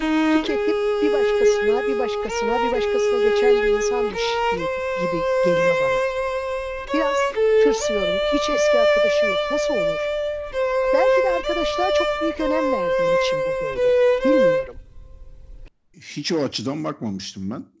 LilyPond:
\new Staff \with { instrumentName = "violin" } { \time 4/4 \tempo 4 = 131 dis'4 gis'2.~ | gis'4 ais'4 gis'2~ | gis'4 ais'4 c''2~ | c''2. cis''4 |
a'4 d''2.~ | d''2. c''4~ | c''4 d''2 c''4~ | c''2 b'4 c''4 | }